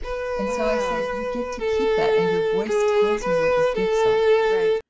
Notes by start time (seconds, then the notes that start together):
0.03 B4
1.58 A4
2.67 G#4
3.21 B4
3.74 A4